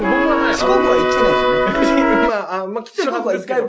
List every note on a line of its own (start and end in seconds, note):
0.00 0.56 C#3
0.00 0.58 E4
0.00 0.27 G#4
0.00 0.58 C#5
0.27 0.56 A#4
0.56 1.14 B2
0.56 1.73 F#4
0.56 1.99 B4
0.56 1.72 D#5
1.18 1.70 B3
1.70 2.28 C#4
1.70 2.30 E4
1.70 2.30 E5
1.99 2.28 A#4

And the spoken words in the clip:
も う僕ははい。四国は来てないですよね。ま まあ、あまあ来て四るは国は一回ずですけど。